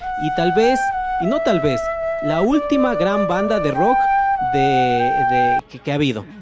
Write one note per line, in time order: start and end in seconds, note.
0.00 0.61 F#5
0.61 0.91 G5
0.91 1.22 F#5
1.22 2.47 E5
2.49 3.73 D5
3.73 4.36 G5
4.36 4.98 F#5
4.98 5.59 G5